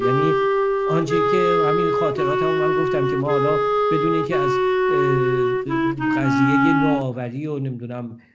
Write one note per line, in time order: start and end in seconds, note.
0.00 1.07 G4
1.07 2.15 G#4
2.15 3.23 F#4
3.25 4.28 G#4
4.28 5.64 F#4
5.66 5.93 E4
5.97 6.21 D#4
6.21 7.01 C#4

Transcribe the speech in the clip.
یعنی آنچه که همین خاطرات هم من گفتم که ما حالا بدون اینکه از قضیه نوآوری و نمی‌دونم